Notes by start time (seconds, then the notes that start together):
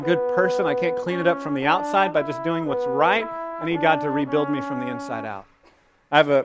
0.00 B3
1.09 C#4
1.63 D4
2.13 E4
2.64 B3
3.19 E4
3.73 D4
4.24 C#4